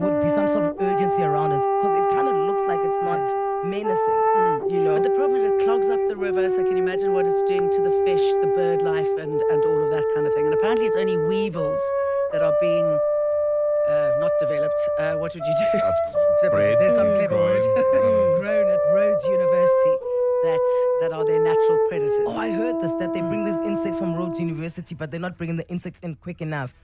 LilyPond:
\new Staff \with { instrumentName = "horn" } { \time 4/4 \tempo 4 = 78 d'4 g'2.~ | g'4 a'4 g'2 | fis'4 g'2. | a'2. cis''4 |
d''1 | e''4 d''4. c''4. | d''4 c''4 b'4. a'8~ | a'8 gis'8 e'2. | }